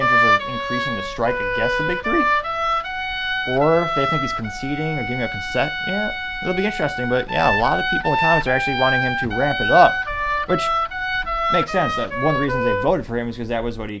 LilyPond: \new Staff \with { instrumentName = "oboe" } { \time 4/4 \tempo 4 = 149 d''4 cis''2 b'4~ | b'4 d''4 e''4 fis''4~ | fis''4 e''2 fis''4~ | fis''1~ |
fis''2 a''4 fis''4 | a''4 g''2 fis''4~ | fis''4 d''4 e''4 fis''4 | e''4 dis''4 cis''4 b'4 | }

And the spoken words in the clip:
in terms of increasing the strike against the big three, or if they think he's conceding or giving a consent, yeah, it'll be interesting. But yeah, a lot of people in the comments are actually wanting him to ramp it up, which makes sense. That one of the reasons they voted for him is because that was what he